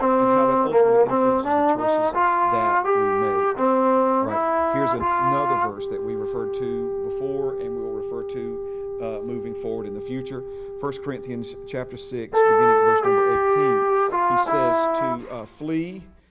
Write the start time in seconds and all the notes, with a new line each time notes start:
0.00 C4
0.70 A#3
1.09 C4
1.44 D4
1.77 D#4
2.14 F4
2.84 G4
3.57 C4
4.27 E4
4.99 F4
5.69 G4
12.33 A4
13.03 G4
14.11 F4
14.46 E4